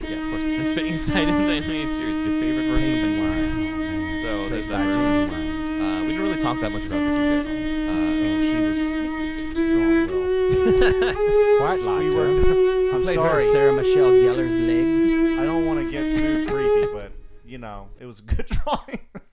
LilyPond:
\new Staff \with { instrumentName = "viola" } { \time 4/4 \tempo 4 = 113 dis'2 d'4 dis'4~ | dis'1~ | dis'4 d'4 dis'2~ | dis'4 d'4 dis'2~ |
dis'2 e'4 fis'4~ | fis'4 gis'4 fis'2~ | fis'4 gis'4 fis'4 e'4~ | e'2 dis'4 gis'4 | }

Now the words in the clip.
yeah, of course, it's this thing. It's tied into the animated series. It's your favorite version of Penguin. Penguin. Oh man. So Played there's that by version. Genuine. Uh, we didn't really talk that much about Vicky Vale. Uh, oh, she was drawn well. Quite like we her. worked. I'm Played sorry. her Sarah Michelle Gellar's legs. I don't want to get too creepy, but you know, it was a good drawing.